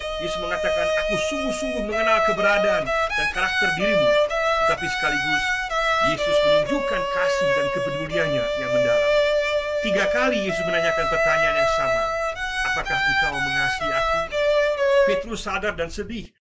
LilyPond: \new Staff \with { instrumentName = "violin" } { \time 4/4 \tempo 4 = 126 dis''1 | e''4 dis''4 e''8 gis''8 fis''4 | d''4 e''4 fis''2 | e''4 d''4 cis''2~ |
cis''4 d''2.~ | d''2 e''2~ | e''2 fis''4 g''4 | fis''4 e''4 d''4 cis''4 | }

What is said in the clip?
Yesus mengatakan, "Aku sungguh-sungguh mengenal keberadaan dan karakter dirimu." Tetapi sekaligus Yesus menunjukkan kasih dan kepeduliannya yang mendalam. Tiga kali Yesus menanyakan pertanyaan yang sama, "Apakah engkau mengasihi aku?" Petrus sadar dan sedih